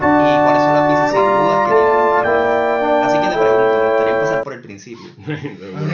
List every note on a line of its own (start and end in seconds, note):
0.00 1.11 D4
0.00 1.11 F#4
0.00 3.34 D5
0.00 1.11 A5
1.11 1.66 G3
1.11 2.25 F4
1.11 1.67 A#5
1.68 2.24 A3
1.68 2.23 A5
2.23 3.33 A#3
2.23 2.80 E4
2.23 4.43 G5
2.80 3.34 D4
3.33 4.43 A3
3.33 4.43 E4
3.33 4.43 C#5